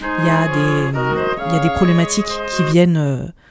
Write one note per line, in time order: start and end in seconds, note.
0.00 0.44 G#3
0.00 0.45 D#4
0.00 0.93 G#4
0.00 0.45 C5
0.44 0.90 F3
0.44 0.91 F4
0.44 0.91 C#5
0.91 1.36 D#3
0.91 1.36 F#4
0.91 1.16 A#4
0.91 1.38 D#5
1.16 1.36 C5
1.36 1.81 C#3
1.36 2.51 G#4
1.36 2.27 C#5
1.36 1.83 F5
1.81 2.73 G#3
1.81 2.74 D#5
2.28 2.74 C5
2.51 2.74 F#4